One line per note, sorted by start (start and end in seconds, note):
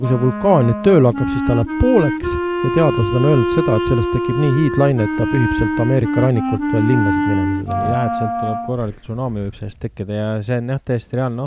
0.00 1.09 G#3
1.11 1.65 C#4
1.65 2.19 D#4
2.20 4.93 F4
4.94 6.00 D#4
6.00 6.28 D4
6.31 6.58 C4
6.58 7.64 D4
7.64 8.73 A#3